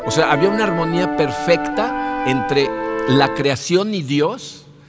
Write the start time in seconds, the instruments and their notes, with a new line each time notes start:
0.00 bassoon C#4, clarinet E4, oboe A4, flute E5
0.88 bassoon D4, clarinet D4, flute F#5
1.72 bassoon B3, oboe B4, flute G5
2.58 bassoon A3, clarinet E4, oboe A4, flute C5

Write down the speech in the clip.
O sea, había una armonía perfecta entre la creación y Dios,